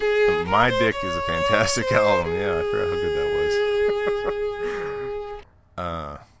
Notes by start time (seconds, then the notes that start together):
0.00 G#4
0.46 A#4
0.67 C5
0.92 C#5
1.80 C5
2.24 G#4